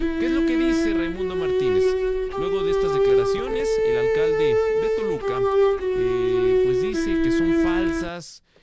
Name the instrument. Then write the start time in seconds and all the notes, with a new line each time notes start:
viola
0.00 E4
1.15 F#4
2.31 G4
3.46 A4
5.20 G4
5.79 F#4
6.93 E4